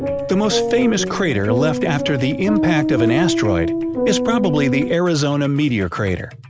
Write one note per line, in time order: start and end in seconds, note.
0.00 0.50 C#4
0.50 0.97 A#3
0.97 1.46 F#3
1.46 1.96 B3
1.96 2.45 C#4
2.46 2.95 D#4
2.95 3.94 E4
3.94 4.93 B3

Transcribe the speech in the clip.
The most famous crater left after the impact of an asteroid is probably the Arizona Meteor Crater,